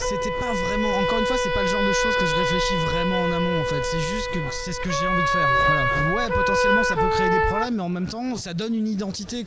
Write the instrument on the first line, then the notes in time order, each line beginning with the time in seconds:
oboe
0.00 B4
4.88 C#5
6.28 B4
6.96 A4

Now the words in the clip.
C'était pas vraiment. Encore une fois, c'est pas le genre de choses que je réfléchis vraiment en amont en fait. C'est juste que c'est ce que j'ai envie de faire. Voilà. Ouais, potentiellement ça peut créer des problèmes, mais en même temps ça donne une identité